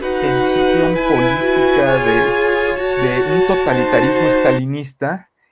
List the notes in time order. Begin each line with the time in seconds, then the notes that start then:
0.00 D#4 F#4 B4 F#5
0.94 E4 G#5
1.40 F#4
1.82 F4 G#4 C#5
2.75 F#4 A5
3.69 D#4 C5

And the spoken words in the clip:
tensión política, de, de un totalitarismo estalinista,